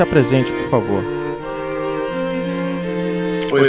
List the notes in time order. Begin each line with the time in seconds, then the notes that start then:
0.00 A#2 D4 F4 A#4
0.34 C3 D#4
0.69 D3 F4 A#4
1.39 D#3 G4 C5
2.09 F3 C4
2.43 C#4
2.82 D#4 A4